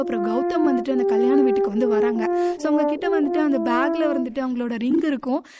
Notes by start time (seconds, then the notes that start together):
0.00 F4
0.86 G4
1.73 G#4
2.14 F4
2.57 D4
3.02 G4
3.24 F4
3.44 E4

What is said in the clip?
அப்புறம் கௌதம் வந்துட்டு அந்த கல்யாண வீட்டுக்கு வந்து வராங்க. ஸோ அவங்க கிட்ட வந்துட்டு அந்த பேக்ல வந்துட்டு அவங்களோட ரிங் இருக்கும்.